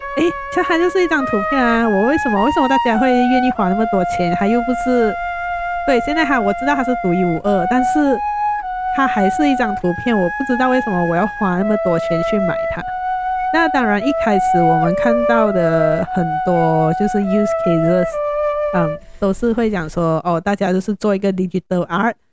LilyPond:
\new Staff \with { instrumentName = "flute" } { \time 4/4 \tempo 4 = 101 cis''2 dis''4 gis''4 | ais''4 fis''4 f''2~ | f''1~ | f''8 fis''4 gis''4 fis''4.~ |
fis''8 gis''2. e''8~ | e''4. fis''2 e''8 | fis''4 d''4 e''4 fis''4~ | fis''4 e''4. d''4. | }